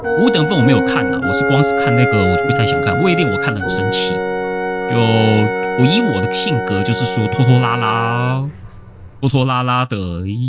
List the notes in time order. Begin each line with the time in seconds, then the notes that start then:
0.00 A#3 C#4 A#4 F#5
0.63 C4
1.21 C#4 G#4 F5
2.44 C#3
3.59 A#4 F#5
3.65 F#3